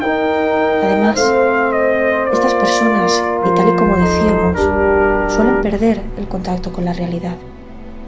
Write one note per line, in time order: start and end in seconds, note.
0.00 1.13 D#4
0.00 1.16 D#4
0.00 1.13 A#4
0.00 1.13 G5
1.13 2.28 A3
1.13 2.30 C4
1.13 2.83 C5
1.13 1.72 F5
1.72 2.25 D#5
2.25 3.41 A#3
2.25 3.99 F4
2.25 3.38 D5
2.84 3.97 A#4
3.41 4.54 F3
3.41 4.54 C5
3.99 4.53 D#4
3.99 4.56 A4
4.53 5.69 G3
4.53 5.66 D4
4.53 5.69 G4
4.53 5.67 A#4